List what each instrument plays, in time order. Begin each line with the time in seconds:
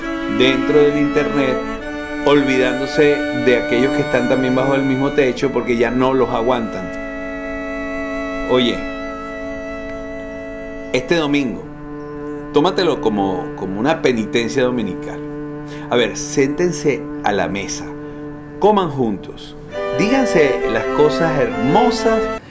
0.00 cello C#4, viola C#4, violin E4 E5
0.90 cello A3, violin A4
1.78 cello D4, viola D4, violin F#5
3.59 cello D3
5.38 cello A3, viola C#4, violin E5
11.62 cello D3, viola D4, violin F#5
19.71 cello B3, violin G4 D5
20.61 cello C4, viola C4, violin E5
21.48 cello A3, violin A4 F5
21.96 violin E5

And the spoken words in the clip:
dentro del Internet, olvidándose de aquellos que están también bajo el mismo techo porque ya no los aguantan. Oye, este domingo, tómatelo como, como una penitencia dominical. A ver, séntense a la mesa, coman juntos, díganse las cosas hermosas